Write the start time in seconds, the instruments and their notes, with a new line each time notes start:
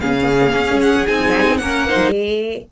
0.00 cello C#3, viola C#4, violin G#4 F5
0.52 cello C#4
0.81 violin F#5
1.06 cello C4, viola D#4, violin G#5
1.57 cello A#3, viola C#4, violin A#4 F#5
1.87 viola D#4, violin C5